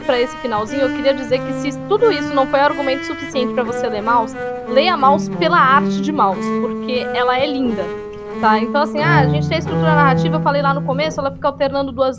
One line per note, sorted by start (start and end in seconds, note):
0.00 0.67 D#4
0.67 1.32 D4
1.32 1.98 C4
1.99 2.65 D4
2.68 3.33 E4
3.33 3.66 A3
3.66 4.00 B3
4.01 4.33 C4
4.33 4.66 B3
4.66 4.99 A3
5.01 5.33 G3
5.33 5.66 F3
5.66 6.33 G3
6.34 6.96 A3
6.96 7.63 B3
7.68 8.32 G#3
8.32 8.99 A3
9.01 9.67 D3
9.68 11.02 E3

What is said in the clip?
para esse finalzinho, eu queria dizer que se tudo isso não foi argumento suficiente para você ler Maus, leia Maus pela arte de Maus, porque ela é linda. Tá? Então, assim, ah, a gente tem a estrutura narrativa, eu falei lá no começo, ela fica alternando duas